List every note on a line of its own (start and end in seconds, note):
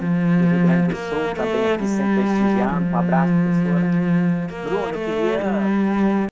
0.00 0.90 F3
0.92 1.36 A#3
1.36 1.79 A3
1.79 2.68 G3
2.69 4.49 F3
4.49 4.93 A#3
4.93 5.38 A3
5.41 6.29 G3